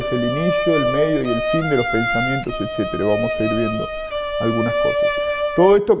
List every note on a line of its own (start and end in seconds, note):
0.00 1.23 D5
1.24 1.61 D#5
1.61 2.43 F5
2.48 4.10 D#5
4.10 5.75 D5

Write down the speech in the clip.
es el inicio, el medio y el fin de los pensamientos, etc. Vamos a ir viendo algunas cosas. Todo esto